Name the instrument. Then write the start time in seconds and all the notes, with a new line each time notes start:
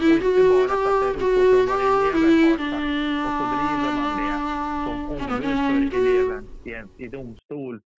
viola
0.00 E4
0.21 F#4
0.67 G4
1.20 F#4
1.67 G4
2.13 E4
2.57 D4
5.18 C#4
5.28 B3
5.42 C#4
5.91 F#4